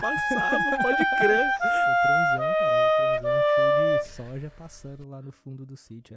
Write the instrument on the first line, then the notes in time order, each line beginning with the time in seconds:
clarinet
0.00 G#5
0.77 G5
1.59 F5
2.38 D#5
3.22 D5